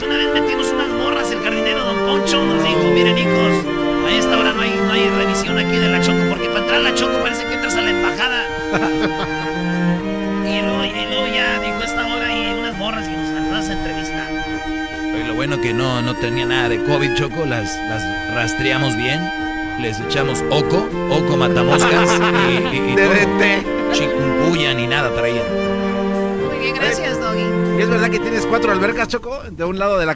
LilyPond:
<<
  \new Staff \with { instrumentName = "violin" } { \time 4/4 \tempo 4 = 66 a'4 d''2 c''4 | d''4 e''4 f''4 d''8 dis''8 | f''4 g''2 dis''4 | f''2 g''2~ |
g''4 ais''4. gis''8 g''4~ | g''2. c''4~ | c''4 ais'4 c''4 d''4~ | d''4 c''2 ais'4 | }
  \new Staff \with { instrumentName = "violin" } { \time 4/4 f'2 ais'4 a'8 g'8 | f'4 g'4 a'4 f'4 | ais'1 | c''4 ais'2.~ |
ais'1~ | ais'2 g'4 a'4~ | a'4 g'4 f'2 | g'2 f'2 | }
  \new Staff \with { instrumentName = "viola" } { \time 4/4 d'2 g'8 e'8 f'8 dis'8 | d'8 c'8 ais4 c'4 ais4~ | ais8 f'8 dis'2.~ | dis'4 d'4 dis'2~ |
dis'4 f'8 dis'16 f'4~ f'16 dis'4~ | dis'2 ais4 f'4~ | f'4 d'8 dis'8 d'8 c'8 ais4~ | ais2 a4 d'4 | }
  \new Staff \with { instrumentName = "cello" } { \time 4/4 d'8 c'8 ais8 a8 g4 f4 | ais8 a8 g4 f4 ais8 c'8 | d'4 dis'4 dis8 f8 g4 | gis4 ais4 dis2 |
dis'4 d'2 dis'4~ | dis'2 dis4 f4~ | f4 g4 a4 ais4 | g4 dis4 f4 ais,4 | }
>>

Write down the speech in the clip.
una vez metimos unas morras, el jardinero Don Poncho nos No. dijo, miren hijos, a esta hora no hay, no hay revisión aquí de la Choco, porque para entrar a la Choco parece que entras a la embajada. y luego, y luego ya dijo esta hora y unas morras y nos las vas a entrevistar. Oye, lo bueno que no, no tenía nada de COVID, Choco. Las, las rastreamos bien. Les echamos oco, oco matamoscas y, y, y todo. Chikungunya ni nada traían. Muy bien, gracias, Doggy. ¿Y es verdad que tienes cuatro albercas, Choco, de un lado de la